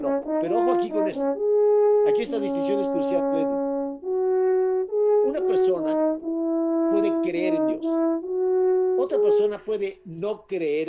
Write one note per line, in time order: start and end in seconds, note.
0.00 0.22 C#4
0.25 0.44 D#4
0.44 0.88 F4
0.89 1.11 D#4
1.13 1.35 C#4
1.35 2.24 G#4
2.26 4.02 C#4
4.02 4.88 F#4
4.88 5.33 G#4
5.36 5.75 F#4
5.75 6.19 D#4
6.22 7.33 E4
7.34 7.78 D#4
7.78 8.22 E4
8.22 9.09 F#4
9.09 9.54 G#4